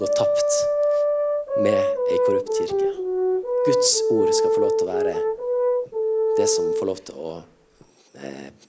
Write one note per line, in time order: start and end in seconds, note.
0.00 1.47 D5
1.47 1.95 C#5
1.95 2.45 B4
2.46 2.69 A4
2.69 2.93 G4
2.94 3.43 F#4
3.43 3.92 B4
3.92 4.90 A4
4.90 5.12 G#4
5.12 5.37 A4
5.38 5.87 B4
5.92 6.90 A4